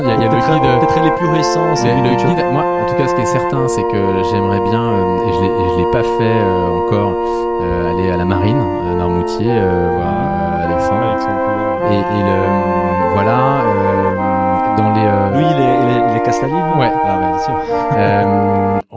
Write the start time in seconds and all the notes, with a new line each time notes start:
0.00 C4 E4 C5 G5
0.59 A#3
1.17 A3 F4 A5
1.75 G3 A#4
2.36 F3 C5
3.53 A#3 D5 A#5
8.25 D4
8.83 A3
9.42 A#3 G5
10.01 G3
10.60 C4 E4 C5
11.75 F3 F4 A5
12.39 G3
12.95 A3 C4
13.53 A#3 D4
14.13 C4 D#4 G5
15.30 D4 F4 F5
15.64 A#4
16.48 D#4 G5
17.64 A#3 D4 F5
18.27 G#4